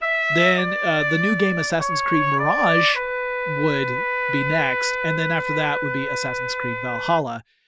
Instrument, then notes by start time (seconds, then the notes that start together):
trumpet
0.01 E5
0.57 D5
1.79 C#5
2.39 D5
2.95 B4